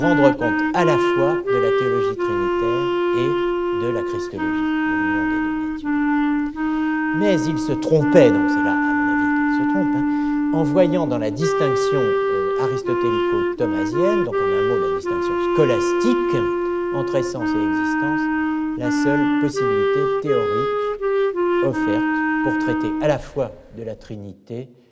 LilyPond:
\new Staff \with { instrumentName = "clarinet" } { \time 4/4 \tempo 4 = 83 d'8 dis'8 f'4 g'4 f'4~ | f'2 dis'2 | d'4 dis'2 d'4~ | d'2.~ d'8. g'16~ |
g'4.~ g'16 f'4 dis'8 f'8 g'16~ | g'8. f'2.~ f'16 | dis'2 d'4 g'4 | gis'4 g'8 f'8 dis'2 | }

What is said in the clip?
rendre compte à la fois de la théologie trinitaire et de la christologie, de l'union des deux natures. Mais il se trompait, donc c'est là, à mon avis, qu'il se trompe, hein, en voyant dans la distinction euh, aristotélico-thomasienne, donc en un mot la distinction scolastique entre essence et existence, la seule possibilité théorique offerte pour traiter à la fois de la Trinité